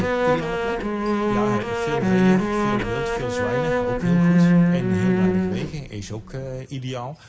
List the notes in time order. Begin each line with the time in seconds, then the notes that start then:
0.00 B3
0.39 A#3
0.82 G#3
1.61 A#3
2.01 F#3
2.39 G#3
2.82 A#3
3.20 B3
4.01 F3
4.79 F#3